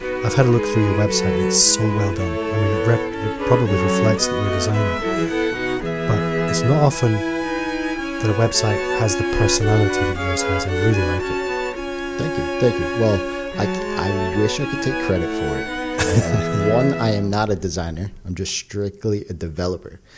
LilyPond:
<<
  \new Staff \with { instrumentName = "violin" } { \time 4/4 \tempo 4 = 111 b'1 | cis''4.~ cis''16 a'8 b'8 cis''4 dis''16~ | dis''8. e''4 fis''4 e''4~ e''16~ | e''8. gis''2. a''16~ |
a''8. gis''4 fis''4 f''4 fis''16~ | fis''16 gis''8 a''4 gis''2~ gis''16~ | gis''4 a''2 gis''4 | fis''2 e''2 | }
  \new Staff \with { instrumentName = "violin" } { \time 4/4 fis'4 gis'4 a'4 b'4 | a'2~ a'16 gis'8 a'4 fis'16~ | fis'8. b'8 a'16 gis'16 a'8 fis'8 gis'4~ gis'16~ | gis'8. b'2 cis''4~ cis''16~ |
cis''4~ cis''16 b'8 a'8 b'8 cis''8 b'8 a'16~ | a'16 b'8 cis''2.~ cis''16~ | cis''1~ | cis''4 b'8 a'8 gis'2 | }
  \new Staff \with { instrumentName = "viola" } { \time 4/4 dis'4. e'8 fis'4 e'4~ | e'2~ e'16 d'8 cis'4 b16~ | b4~ b16 e'4 dis'8 b4~ b16~ | b8. e'2. fis'16~ |
fis'8. f'4 fis'4 gis'4 fis'16~ | fis'4.~ fis'16 f'2~ f'16~ | f'4 fis'2 e'4~ | e'4 dis'4 b2 | }
  \new Staff \with { instrumentName = "cello" } { \time 4/4 b8 ais8 gis4 fis4 gis4 | a4 b8. cis'4 fis4 b16~ | b16 a8 gis8 fis16 e16 b8 b,8 e4~ e16~ | e8. e'4 dis'4 cis'8 b8 a16~ |
a16 b8 cis'4 d'4 cis'4 d'16~ | d'8. cis'8 b8 cis'2~ cis'16~ | cis'4 fis8 gis8 a8 b8 cis'8 b8 | a4 b4 e2 | }
>>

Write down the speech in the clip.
I've had a look through your website and it's so well done. I mean, it rep, it probably reflects that you're a designer, but it's not often that a website has the personality that yours has. I really like it. Thank you, thank you. Well, I I wish I could take credit for it. Uh, one, I am not a designer. I'm just strictly a developer.